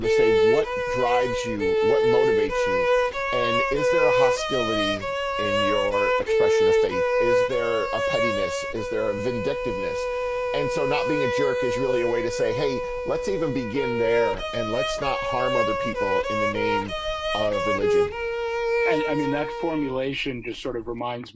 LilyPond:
\new Staff \with { instrumentName = "violin" } { \time 4/4 \tempo 4 = 96 a'4 b'4. a'4. | b'4 cis''4 b'4 dis''4 | cis''4. b'8 a'4 b'4 | cis''2 b'2~ |
b'1~ | b'2 ais'4 dis''4 | cis''4. b'8 cis''8 ais'8 dis''4 | cis''8 gis'8 ais'2. | }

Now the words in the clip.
to say what drives you, what motivates you, and is there a hostility in your expression of faith? Is there a pettiness? Is there a vindictiveness? And so not being a jerk is really a way to say, hey, let's even begin there and let's not harm other people in the name of religion and I mean that formulation just sort of reminds